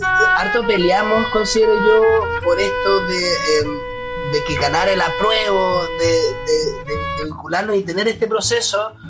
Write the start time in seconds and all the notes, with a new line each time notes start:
0.01 F#4
0.39 G#4
0.61 A#4
0.79 B4
1.61 A#4
2.01 G#4
2.19 A#4
2.41 B4
3.21 C#5
3.63 B4
6.85 C#5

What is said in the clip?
harto peleamos, considero yo, por esto de, em, de que ganar el apruebo, de, de, vincularnos y tener este proceso,